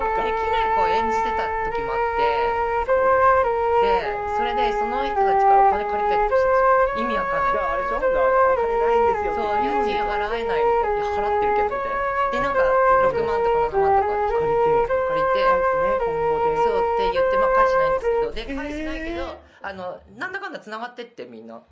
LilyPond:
\new Staff \with { instrumentName = "flute" } { \time 4/4 \tempo 4 = 105 a'2. ais'4~ | ais'4 c''4 ais'4 gis'4~ | gis'4 g'4 gis'4 c''4 | cis''2 c''4 ais'4 |
gis'2 ais'4 gis'4~ | gis'8 cis''4. c''4 ais'4 | g'8 gis'8 ais'4 c''2 | ais'2 c''4. ais'8 | }